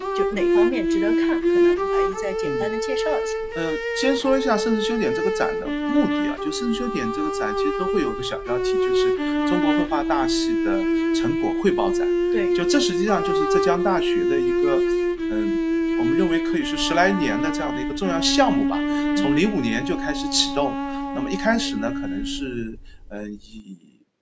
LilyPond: \new Staff \with { instrumentName = "viola" } { \time 4/4 \tempo 4 = 85 g'8 f'8 e'4 f'8 g'8 a'4~ | a'4 ais'4 a'2 | d'4 g'2. | fis'4 d'4 e'2~ |
e'8 f'2 g'4 f'8~ | f'4. e'2 d'8~ | d'4. cis'4 d'4 cis'8~ | cis'1 | }